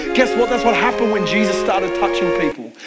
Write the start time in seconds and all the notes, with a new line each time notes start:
0.00 C#4 F4 G#4
0.07 F5
0.25 F#4
0.44 G#4 C#5
0.88 G#3 C5 D#5
1.29 F#4
1.70 A#3 F4 A#4 C#5